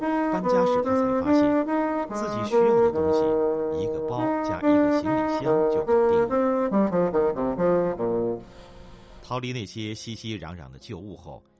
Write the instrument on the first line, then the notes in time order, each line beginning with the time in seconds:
bassoon
0.00 D#4
0.42 B3
0.83 C4
1.24 D4
1.65 D#4
2.09 G#3
2.50 A#3
2.91 D#3
4.16 D#4
4.61 D4
5.03 D#4
5.43 D#3
5.86 A#3
6.29 C4
6.70 G3
6.90 F3
7.11 D#3
7.34 C3
7.56 F3
7.96 A#2